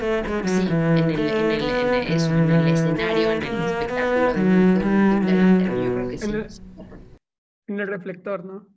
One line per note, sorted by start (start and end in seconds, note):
0.00 0.23 A3
0.26 0.43 G#3
0.43 0.66 F#3
0.69 1.14 E3
1.16 1.60 A3
1.60 2.05 B3
2.08 2.95 E3
2.95 3.41 A3
3.43 3.89 A#3
3.89 4.34 B3
4.35 4.80 F#3
4.81 5.21 G3
5.21 5.67 F#3
5.68 6.13 B2